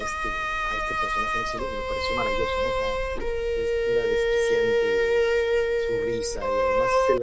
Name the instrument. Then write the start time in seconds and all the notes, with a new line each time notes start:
viola
0.00 D#5
1.58 C5
3.20 A#4
6.40 C5